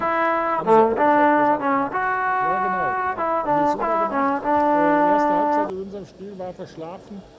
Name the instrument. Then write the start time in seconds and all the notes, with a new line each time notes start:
trombone
0.00 E4
0.65 A3
0.97 D4
1.59 C#4
1.92 F#4
3.17 E4
3.45 D4
3.81 E4
4.10 C#4
4.42 D4